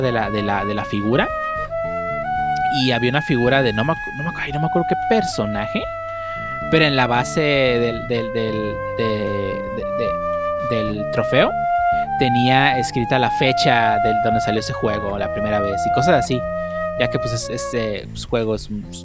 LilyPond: \new Staff \with { instrumentName = "flute" } { \time 4/4 \tempo 4 = 107 cis''2 dis''4 e''4 | fis''4 gis''2. | fis''4. e''2~ e''8~ | e''2~ e''8 c''4.~ |
c''4. d''2 dis''8~ | dis''8 f''4 g''4. gis''4 | f''2 cis''4 dis''4 | f''4 dis''2 cis''4 | }